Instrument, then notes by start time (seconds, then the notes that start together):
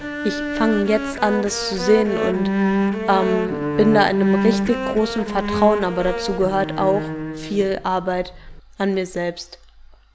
cello
0.00 D4
0.86 C#4
1.17 B3
1.48 A#3
1.77 B3
2.05 A3
2.34 G3
2.93 A3
3.49 D3
4.07 G3
4.68 C4
4.97 A#3
5.26 G#3
5.82 A#3
6.42 D#3